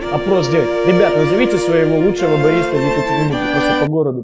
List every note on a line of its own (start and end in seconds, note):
0.00 2.16 A#3
0.00 3.00 F4
0.00 2.15 A#4
0.00 2.15 D5
2.16 3.30 A3
2.16 3.30 C5
2.16 2.74 F5
2.74 3.31 A5
3.04 3.28 E4
3.28 3.87 B3
3.28 3.85 D4
3.28 3.87 D5
3.28 3.87 G5